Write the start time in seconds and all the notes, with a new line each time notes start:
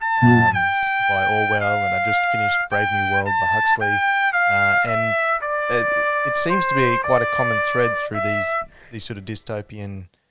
0.00 A5
0.53 G5
1.60 F5
2.70 G5
3.25 A5
3.80 G5
4.32 F5
4.86 E5
5.41 D5
6.49 C5
7.03 D5
8.13 E5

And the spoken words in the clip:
mm. by Orwell, and I just finished Brave New World by Huxley. Uh, and uh, it seems to be quite a common thread through these these sort of dystopian